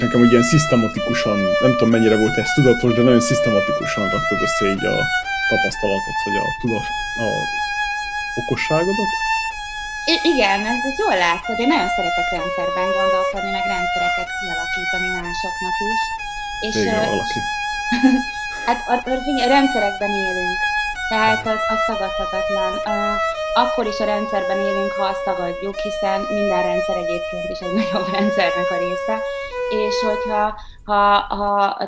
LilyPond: \new Staff \with { instrumentName = "violin" } { \time 4/4 \tempo 4 = 63 e''4 d''4 fis''4 d''4 | e''4 fis''8 g''8 a''4 gis''4~ | gis''4 a''4 gis''2 | f''4 cis''4 f''4 fis''4 |
a''4 gis''2. | fis''4 gis''4 fis''8 e''8 dis''4 | e''8 dis''8 cis''2 dis''4~ | dis''4 cis''2 b'4 | }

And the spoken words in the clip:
nekem, hogy ilyen szisztematikusan, nem tudom mennyire volt ez tudatos, de nagyon szisztematikusan raktad össze így a tapasztalatot, vagy a, tudas, a okosságodat. I- igen, ez, ez jól láttad. Én nagyon szeretek rendszerben gondolkodni, meg rendszereket kialakítani másoknak is. És, Igen, valaki. hát a, a, a rendszerekben élünk. Tehát az, az tagadhatatlan. Akkor is a rendszerben élünk, ha azt tagadjuk, hiszen minden rendszer egyébként is egy nagyobb rendszernek a része, és hogyha ha, ha